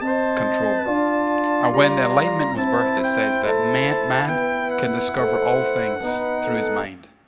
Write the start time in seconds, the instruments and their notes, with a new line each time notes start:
0.00 tuba C4, trombone C5, horn D#5, trumpet A5
0.85 tuba D4, trombone F4, horn D5
1.71 tuba G3, trumpet A#5
2.54 tuba C4, trombone E4, horn C5, trumpet A5
3.02 trumpet G5
3.44 tuba A3, trumpet A5
4.27 tuba B3, horn B4, trumpet G5
4.70 trumpet F#5
5.16 tuba A3, horn C5
6.01 tuba B3, trombone D#4, horn B4
6.43 horn A4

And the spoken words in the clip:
control. And when the Enlightenment was birthed, it says that man, man can discover all things through his mind,